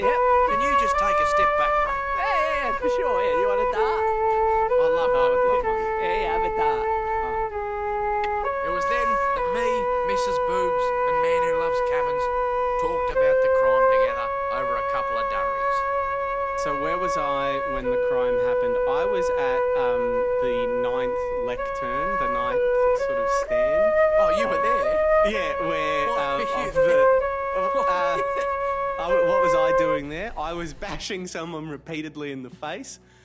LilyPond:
\new Staff \with { instrumentName = "flute" } { \time 4/4 \tempo 4 = 64 b'8 cis''8 d''4 cis''4 b'4 | a'4 b'4 a'2 | gis'4 cis''4 b'2~ | b'2 c''4 cis''4~ |
cis''2. b'4~ | b'2. cis''4 | b'8 cis''8 dis''4 cis''8 dis''8 cis''4~ | cis''8 c''8 cis''2 c''4 | }